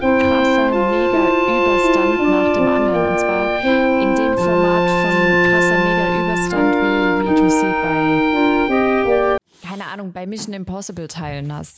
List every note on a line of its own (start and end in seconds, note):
0.00 0.73 C4
0.00 0.70 E4
0.00 2.18 C5
0.00 0.71 G5
0.70 3.60 F4
0.70 1.09 F4
0.70 2.88 A5
1.12 1.46 E4
1.46 1.81 F4
1.81 2.17 E4
2.18 2.54 D4
2.18 3.62 D5
2.58 2.92 C4
2.92 3.62 A#3
2.92 4.37 G5
3.62 4.35 C4
3.62 4.36 E4
3.62 6.52 C5
4.37 6.52 F3
4.37 7.22 F4
4.37 6.50 A5
6.50 7.25 D4
6.50 8.69 A#4
6.50 7.22 F5
7.22 8.31 D#4
7.22 8.33 D#4
7.22 9.38 G5
8.31 8.67 D4
8.31 8.67 F4
8.67 9.03 C4
8.67 9.38 G4
8.67 9.05 D#5
9.04 9.38 A#3
9.04 9.38 D5